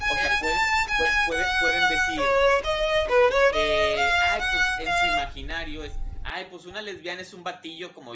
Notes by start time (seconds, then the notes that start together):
0.00 G#5
0.43 A5
0.88 G#5
1.31 F#5
2.17 C#5
2.64 D#5
3.09 B4
3.31 C#5
3.52 D#5
3.96 F5
4.38 F#5
4.85 F5